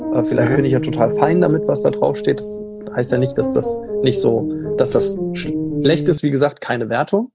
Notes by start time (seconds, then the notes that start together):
0.00 D#4
0.52 D#3
1.02 G#3
3.09 C#4
3.39 C4
3.62 A#3
3.87 G#3
4.13 G3
4.37 D#3
4.64 G#3
4.93 G3
5.16 F3
5.44 D#3
5.69 D3